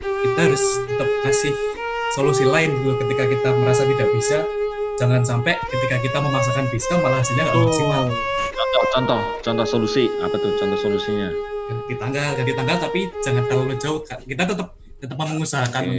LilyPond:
\new Staff \with { instrumentName = "violin" } { \time 4/4 \tempo 4 = 137 g'2 gis'2 | ais'4 g'4 gis'2~ | gis'1~ | gis'8 ais'8 c''8 cis''2 c''8~ |
c''8 cis''4 dis''4 cis''4 c''8~ | c''8 ais'4 gis'2~ gis'8~ | gis'1 | ais'2 gis'2 | }